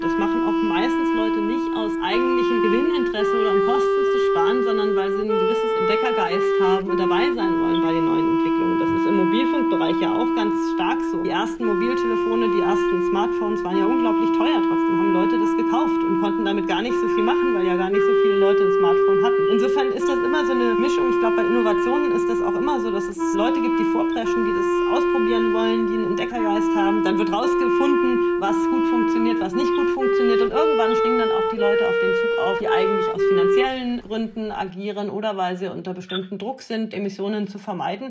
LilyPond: \new Staff \with { instrumentName = "clarinet" } { \time 4/4 \tempo 4 = 57 e'2 f'4 g'4~ | g'4 a'4 g'8 f'8 e'4~ | e'2. f'4~ | f'4 e'2. |
f'4 g'2 f'4~ | f'2 e'4 f'4~ | f'4 e'4 f'4 e'4 | f'8 g'8 a'4 ais'4 a'8 g'8 | }